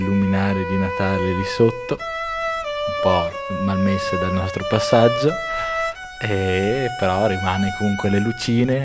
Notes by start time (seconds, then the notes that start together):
0.00 B4
1.99 E5
2.64 D5
3.31 C#5
4.60 D5
5.28 E5
5.95 F#5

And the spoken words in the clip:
luminarie di Natale lì sotto, un po' malmesse dal nostro passaggio, e però rimane comunque le lucine,